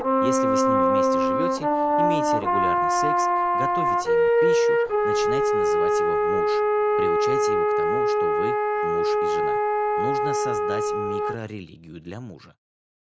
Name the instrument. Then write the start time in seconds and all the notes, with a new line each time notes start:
trombone
0.00 C4
1.60 D4
2.44 F4
4.05 A#4
4.89 G#4